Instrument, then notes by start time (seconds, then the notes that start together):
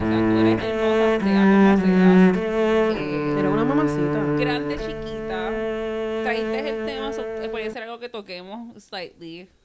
cello
0.00 A2
0.60 A3
1.21 G3
1.78 F#3
2.34 A3
2.98 D3
4.77 A3